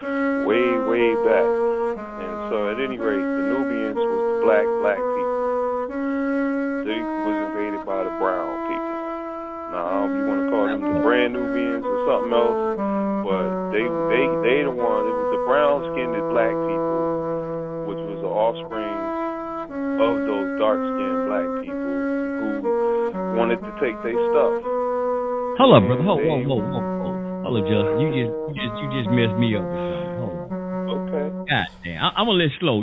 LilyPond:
\new Staff \with { instrumentName = "bassoon" } { \time 4/4 \tempo 4 = 61 cis'8 c'8 ais4 gis4 cis'4 | ais4 b4 cis'4 dis'4 | e'2 cis'4 d'8 cis'8 | b8 a8 g8 fis8 e4 b4 |
e2. e'4 | cis'4 c'4 cis'4 ais8 fis8 | gis8 ais8 b4 b,4 fis4 | dis4 gis8 fis8 f4 fis4 | }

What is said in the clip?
way, way back. And so, at any rate, the Nubians was the black black people. They was invaded by the brown people. Now, you want to call them the brand Nubians or something else, but they they they the one. It was the brown skinned black people, which was the offspring of those dark skinned black people who wanted to take their stuff. Hold up, brother. Hold, whoa, they- whoa, whoa, whoa. Hold up, Justin. You just, you just, you just messed me up with something. Hold on. Okay. God damn. I, I'm a little slow.